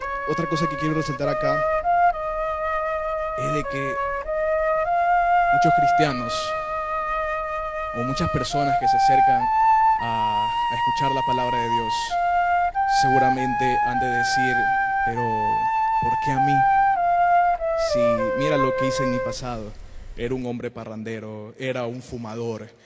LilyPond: \new Staff \with { instrumentName = "flute" } { \time 4/4 \tempo 4 = 99 cis''2 dis''4 f''8 dis''8~ | dis''2 cis''4 dis''4 | f''2 dis''2~ | dis''2 f''8 g''4 a''8~ |
a''8 ais''2.~ ais''8 | f''4 g''4 gis''4 g''4~ | g''4 a''2 g''4 | f''4 e''8 d''8 c''2 | }